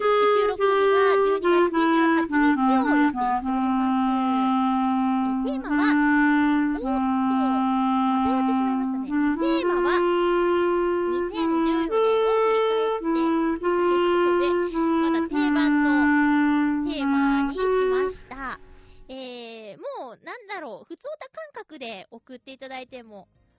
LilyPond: \new Staff \with { instrumentName = "clarinet" } { \time 4/4 \tempo 4 = 106 gis'4 g'4. f'8 e'4 | d'8 c'8 d'8 b8 c'2~ | c'2 d'2 | c'1 |
d'8 e'8 f'2. | e'4 a'2 e'4 | f'2 e'4 d'4~ | d'2 cis'4 fis'4 | }